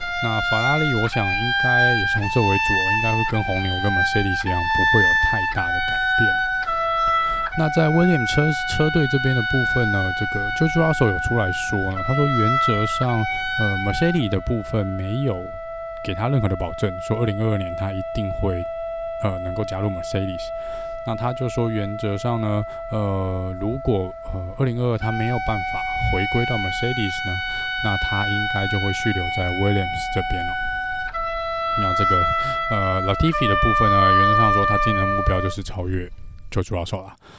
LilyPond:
\new Staff \with { instrumentName = "oboe" } { \time 4/4 \tempo 4 = 54 f''4 g''4 a''4 g''4 | a''4 fis''4 e''8. fis''4~ fis''16~ | fis''2~ fis''8. e''4 fis''16~ | fis''8. e''2.~ e''16~ |
e''1~ | e''2~ e''8 fis''4.~ | fis''1 | e''2 d''2 | }